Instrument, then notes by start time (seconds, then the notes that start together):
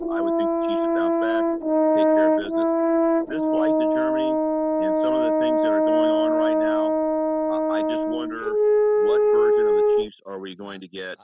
horn
0.00 E4
1.60 D#4
2.44 E4
3.27 D#4
8.41 G#4